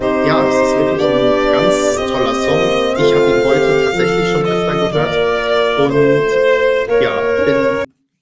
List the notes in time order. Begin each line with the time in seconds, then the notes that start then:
0.00 C4 D#4 G4 C5
0.98 B3 D4 D5
1.97 C4 D#5
2.47 A#3
2.95 A3 F4 F5
3.45 G4
3.92 F3 F4 A4
4.44 D#5
4.91 A#3 A#4 D5
5.89 A3 C5
6.87 A#3 A#4 C#5
7.38 C#4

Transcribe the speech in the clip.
ja, es ist wirklich ein ganz toller Song. Ich habe ihn heute tatsächlich schon öfter gehört und ja, bin